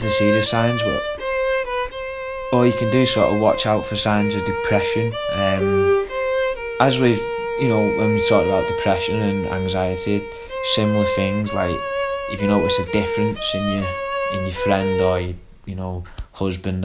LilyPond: \new Staff \with { instrumentName = "violin" } { \time 4/4 \tempo 4 = 126 c''4 d''4. c''4 b'8 | c''1~ | c''8. ais'2 d''4 g'16~ | g'8. c''4 ais'2~ ais'16~ |
ais'1~ | ais'2 c''2 | cis''2 b'4 ais'4 | dis''4 cis''4. b'8 ais'4 | }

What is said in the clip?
to see the signs, but all you can do is sort of watch out for signs of depression. Um, as with, you know, when we talked about depression and anxiety, similar things like if you notice a difference in your in your friend or your, you know husband